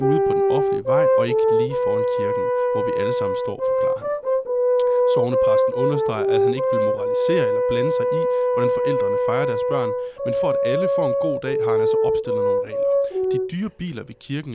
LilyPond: \new Staff \with { instrumentName = "horn" } { \time 4/4 \tempo 4 = 142 g'2 c''4 a'4 | b'1~ | b'8 c''4 d''8 c''8 b'4.~ | b'8 c''4 b'8 a'8 g'4 c''8~ |
c''8 b'2.~ b'8~ | b'1 | cis''2. a'4~ | a'4 b'4 cis''4 fis'4 | }